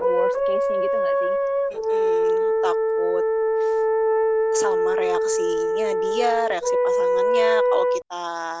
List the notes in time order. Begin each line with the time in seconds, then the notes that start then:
0.00 B4
0.34 C#5
1.74 A4
6.61 B4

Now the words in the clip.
worst case-nya gitu nggak sih? Mm-mm, takut sama reaksinya dia, reaksi pasangannya kalau kita